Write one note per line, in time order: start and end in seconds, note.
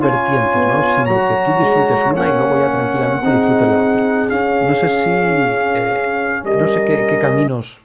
0.00 0.53 C#4
0.00 1.07 F4
0.00 3.22 C#5
0.00 1.05 G#5
0.53 1.07 B3
1.05 1.60 F#3
1.05 2.14 F#4
1.05 2.12 A#5
1.60 2.14 G#3
2.14 3.21 A#3
2.14 3.21 C#4
2.14 4.29 F#5
3.21 4.28 C4
3.21 4.28 D#4
3.21 6.44 G#4
4.28 7.48 C#4
4.28 6.43 C#4
4.28 6.43 F5
6.43 7.48 G3
6.43 7.48 A#4
6.43 7.48 D#5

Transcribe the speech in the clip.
vertientes, ¿no? Sino que tú disfrutes una y luego ya tranquilamente disfrutes la otra. No sé si... Eh, no sé qué, caminos